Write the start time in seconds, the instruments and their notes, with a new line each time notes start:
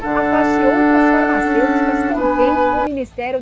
0.00 bassoon D3, clarinet D4, oboe A4, flute F#5
0.73 bassoon D4
1.44 bassoon C#4
2.13 bassoon B3, oboe B4, flute G#5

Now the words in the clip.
afaste outras farmacêuticas com quem o Ministério